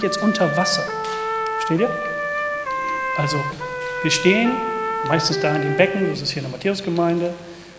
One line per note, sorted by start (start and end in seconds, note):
0.00 0.87 D5
0.87 1.76 A4
1.78 2.65 D5
2.65 3.53 C5
3.59 4.44 B4
4.44 5.31 A4
5.31 6.19 G4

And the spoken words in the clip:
jetzt unter Wasser. Versteht ihr? Also, wir stehen meistens da in dem Becken, das ist hier in der Matthäusgemeinde,